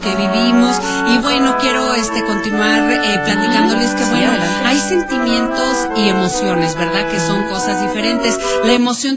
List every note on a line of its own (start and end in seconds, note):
0.00 1.24 F#3
0.00 0.61 A3
0.00 0.82 C#4
0.00 0.62 F#4
0.61 0.81 B3
0.61 0.81 G#4
0.81 1.23 C#4
0.81 1.22 F#4
0.81 1.22 A4
1.22 1.63 G#3
1.22 1.65 B3
1.22 2.05 E4
1.22 1.64 B4
1.63 2.46 A3
1.63 2.06 A3
1.63 2.47 C#5
2.06 2.48 E4
2.06 3.72 A4
2.49 3.32 D4
2.49 5.06 D4
2.49 3.33 F#5
3.32 3.69 F#3
3.32 3.71 A5
3.69 5.04 G3
3.69 5.06 B4
3.69 5.16 G5
5.06 5.65 C4
5.06 6.30 E4
5.06 5.26 G4
5.17 5.27 E5
5.26 5.47 F#4
5.26 5.46 D#5
5.46 5.89 G4
5.46 5.67 E5
5.65 5.86 B3
5.65 6.51 F#5
5.88 6.29 A3
5.88 6.30 C5
6.30 6.71 B3
6.30 6.71 D#4
6.30 8.15 B4
6.51 6.72 G5
6.71 7.53 E3
6.71 7.55 E4
6.71 7.52 G#5
7.52 7.95 B3
7.52 7.97 D#4
7.52 7.93 F#5
7.95 8.36 C#4
7.95 8.17 E4
7.95 8.78 E5
8.15 8.40 F#4
8.15 8.36 A#4
8.39 8.78 B3
8.39 8.78 G4
8.39 8.78 B4